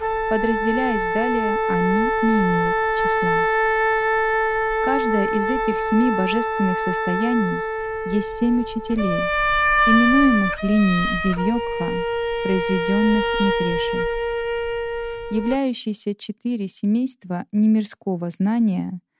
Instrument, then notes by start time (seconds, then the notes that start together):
oboe
0.00 A4
8.96 D5
10.56 D#5
11.36 A#4